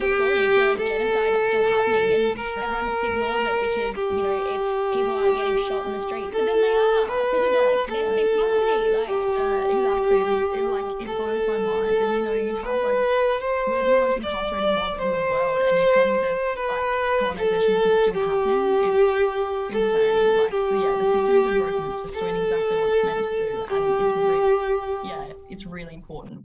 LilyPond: \new Staff \with { instrumentName = "violin" } { \time 4/4 \tempo 4 = 76 g'4 a'2 ais'4~ | ais'4 g'2. | a'4 b'4 a'4. g'8~ | g'2 a'2 |
b'4 c''4 d''4 c''4~ | c''4 b'4 a'4 g'4~ | g'4 a'4 g'2 | a'2 g'2 | }